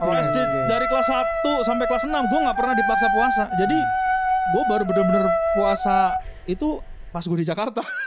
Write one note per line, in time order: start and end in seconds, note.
0.00 2.07 E5
2.07 2.53 F#5
2.54 3.47 G5
3.47 4.84 F#5
4.84 5.76 E5
5.76 6.22 F#5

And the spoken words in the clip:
Oh, SD, SD. dari kelas 1 sampai kelas 6 gue nggak pernah dipaksa puasa. Jadi Hmm. gue baru bener-bener puasa itu pas gue di Jakarta.